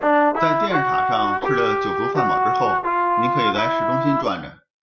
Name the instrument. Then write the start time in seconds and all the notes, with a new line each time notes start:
trombone
0.02 D4
0.35 E4
0.71 F#4
1.44 G4
2.15 F#4
2.84 F4
3.55 E4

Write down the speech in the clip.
在电视塔上吃了酒足饭饱之后，您可以在市中心转转，